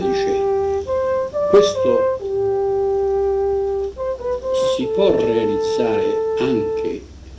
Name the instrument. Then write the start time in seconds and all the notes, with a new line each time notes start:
horn
0.00 G4
0.86 C5
1.33 D5
1.75 C5
2.20 G4
3.96 C5
4.18 B4
4.41 C5
4.80 A4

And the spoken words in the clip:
dice, questo si può realizzare anche